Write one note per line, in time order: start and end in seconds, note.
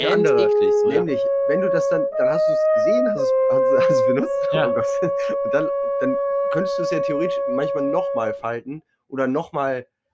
0.00 1.05 G#4
1.07 2.12 C#5
2.12 3.17 D#5
3.17 4.18 C5
4.18 8.39 C#5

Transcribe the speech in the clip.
eine andere. eklig, so, ja. Nämlich, wenn du das dann, dann hast du es gesehen, hast es, hast, hast es benutzt, Ja. oh Gott. Und dann, dann könntest du es ja theoretisch manchmal nochmal falten oder nochmal